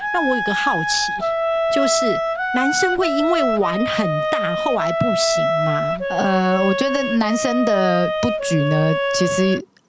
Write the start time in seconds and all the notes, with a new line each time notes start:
0.00 G#5
1.19 E5
2.36 F#5
2.99 E5
3.60 D#5
4.77 E5
5.99 C#5
7.20 D#5
8.39 C#5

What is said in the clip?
那我有个好奇。就是男生会因为玩很大后来不行吗？呃，我觉得男生的不举呢，其实